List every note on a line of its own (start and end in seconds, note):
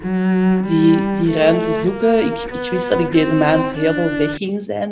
0.03 0.63 F#3
0.63 1.26 G3
1.27 1.86 A3
1.86 2.49 A#3
2.49 3.12 B3
3.13 3.74 C4
3.74 4.37 D4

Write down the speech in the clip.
die, die ruimte zoeken. Ik, ik wist dat ik deze maand heel veel weg ging zijn.